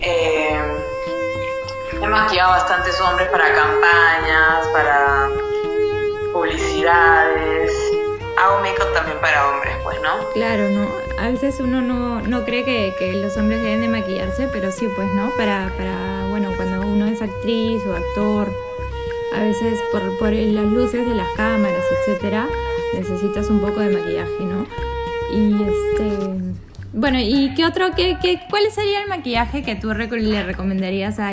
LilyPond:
\new Staff \with { instrumentName = "violin" } { \time 4/4 \tempo 4 = 73 c''2. cis''4 | gis'4 ais'4 gis'2 | g'4 gis'4 ais'4 c''4~ | c''2. cis''4~ |
cis''2 b'4 ais'4~ | ais'4 b'2 ais'4~ | ais'4 gis'8 ais'8 c''4 ais'4 | gis'2 ais'4 gis'4 | }